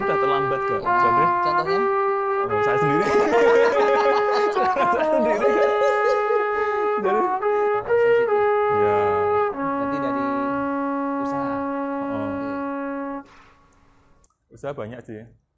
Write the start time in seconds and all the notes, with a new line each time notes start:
0.00 G4
0.85 F4
1.65 G4
2.49 G#4
3.30 A#4
3.74 G#4
4.55 F#4
4.78 F4
4.97 D#4
5.41 G#4
7.04 F#4
7.41 G#4
7.88 A#4
8.27 G#4
9.52 C#4